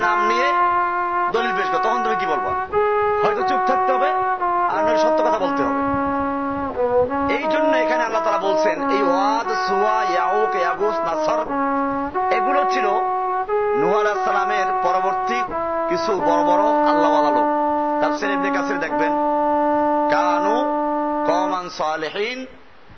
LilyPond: \new Staff \with { instrumentName = "trombone" } { \time 4/4 \tempo 4 = 89 f'2 fis'2 | gis'4 fis'4. f'8 dis'4 | cis'2 b8 cis'8 dis'4 | e'8 dis'8 cis'4 fis'2 |
e'8 dis'8 cis'4 fis'2 | gis'4 fis'2 e'4 | d'2. cis'4 | d'1 | }